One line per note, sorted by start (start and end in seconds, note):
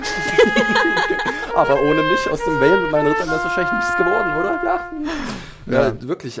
0.00 1.47 G#4
1.48 1.74 A#4
1.74 2.33 C5
2.39 2.94 A#4
2.94 3.23 A4
3.26 5.03 F4